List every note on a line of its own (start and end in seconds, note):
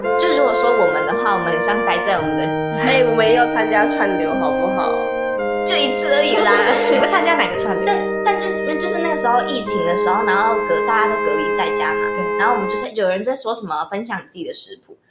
0.00 1.09 A3
0.00 2.16 F4
0.00 1.07 C5
0.00 1.10 F5
1.08 2.17 A#3
1.08 4.30 A#4
1.08 2.17 D5
2.16 3.23 D#3
2.16 6.44 D#4
2.16 5.38 G5
3.23 3.75 D#4
3.75 4.29 D4
4.31 4.82 C4
4.31 6.45 C5
4.82 5.35 A#3
5.36 7.50 G#3
5.36 7.52 F5
6.44 7.51 D4
6.44 9.66 A#4
7.51 9.64 G3
7.51 12.84 D#4
7.51 9.66 D#5
9.64 12.84 G#3
9.64 12.84 G#4
9.64 12.84 C5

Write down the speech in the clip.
就如果说我们的话，我们像待在我们的，哎，我们也要参加串流，好不好？就一次而已啦。你会参加哪个串流？但但就是就是那个时候疫情的时候，然后隔大家都隔离在家嘛。对。然后我们就是有人在说什么分享自己的食谱。